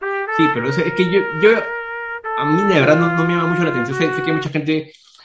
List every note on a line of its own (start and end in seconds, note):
0.01 0.27 G4
0.27 0.55 A4
0.55 2.23 A#4
2.24 2.80 A4
2.80 3.90 F4
3.90 4.46 F#4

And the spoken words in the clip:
Sí, pero es, es que yo, yo, a mí de verdad no, no me llama mucho la atención. Sé, sé que mucha gente,